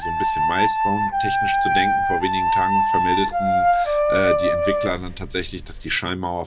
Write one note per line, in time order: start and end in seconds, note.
0.00 1.10 A5
1.11 2.20 G5
2.20 3.30 A5
3.31 3.85 F5
3.85 4.95 D5